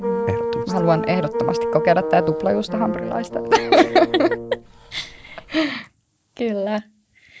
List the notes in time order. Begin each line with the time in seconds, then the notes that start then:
0.00 A#3
0.67 A3
1.31 A#3
1.97 D#3
2.67 F3
3.28 A#2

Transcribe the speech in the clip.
Mä ehdottomasti. haluan ehdottomasti kokeilla tämä tuplajuusta hampurilaista. Kyllä.